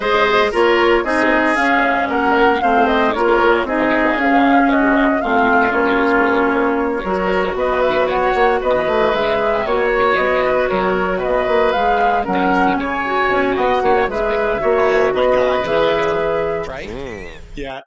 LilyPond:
<<
  \new Staff \with { instrumentName = "flute" } { \time 4/4 \tempo 4 = 115 dis''4 cis''4 dis''4 f''4 | fis''4 f''8 dis''8 cis''4 dis''4 | f''4 dis''4 f''4 cis''4~ | cis''2~ cis''8 dis''8 e''8 fis''8~ |
fis''8 dis''4 e''4 cis''4 dis''8~ | dis''8 cis''4 dis''4 f''4 fis''8~ | fis''8 gis''4. fis''4 e''4~ | e''4 dis''4 e''2 | }
  \new Staff \with { instrumentName = "oboe" } { \time 4/4 c''4 ais'4 gis'2 | ais'4 c''4 ais'4 gis'4~ | gis'4 fis'4 f'2~ | f'4. ais'4 b'4 cis''8~ |
cis''8 b'2 cis''4. | b'8 ais'4 b'2 ais'8~ | ais'8 cis''4. dis''8 cis''8 b'4 | cis''4 b'2. | }
  \new Staff \with { instrumentName = "clarinet" } { \time 4/4 gis'4 f'4 dis'4 cis'4~ | cis'4 c'4 f'4 dis'4 | cis'2 c'4 cis'4~ | cis'4. fis'2~ fis'8~ |
fis'4. gis'4 fis'4.~ | fis'2~ fis'8 gis'4 cis'8~ | cis'4 fis'2 gis'4 | fis'2 gis'2 | }
  \new Staff \with { instrumentName = "bassoon" } { \time 4/4 gis4 ais4 c'4 cis'4 | ais4 a4 ais4 c'4 | cis'2 a4 ais4~ | ais4. fis4 b4. |
ais8 b8 a8 gis4 ais4 b8~ | b8 fis4 b8 ais8 gis4 fis8~ | fis8 cis4 cis'8 b8 ais8 gis4 | ais4 b4 e2 | }
>>